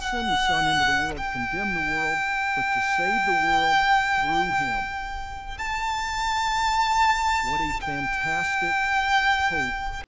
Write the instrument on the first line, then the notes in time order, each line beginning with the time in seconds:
violin
0.00 F#5
1.17 G5
5.58 A5
7.80 G5